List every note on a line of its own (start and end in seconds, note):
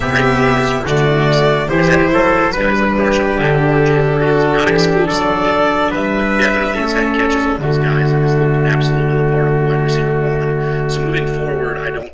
0.00 0.84 C3
0.00 0.85 B3
0.00 0.84 G4
0.00 0.84 E5
0.84 1.69 D3
0.84 1.71 A3
0.84 1.68 F#4
0.84 1.68 D5
1.68 2.11 E3
1.68 2.55 E4
1.68 2.11 G4
1.68 2.52 C5
2.13 2.54 F#3
2.13 2.52 A4
2.52 3.38 G3
2.52 6.75 D4
2.52 2.94 B4
2.52 3.40 B4
2.98 4.21 G4
3.38 4.65 D3
3.38 5.08 A4
4.21 4.63 F#4
4.65 5.08 E3
4.65 5.06 G4
5.06 5.93 F#3
5.06 5.90 A4
5.06 5.92 D5
5.90 6.77 G3
5.90 6.74 B4
5.90 7.18 E5
6.74 7.58 A3
6.74 7.59 C#4
6.74 7.59 A4
7.18 12.03 D5
7.58 12.02 D3
7.58 12.03 A3
7.58 12.03 F#4